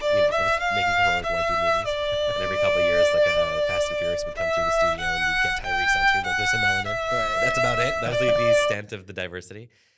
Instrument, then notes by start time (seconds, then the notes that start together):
violin
0.00 D5
0.31 E5
0.59 F5
1.23 E5
1.85 D5
4.36 E5
4.97 F#5
5.63 G5
6.24 F#5
6.84 E5
8.11 D5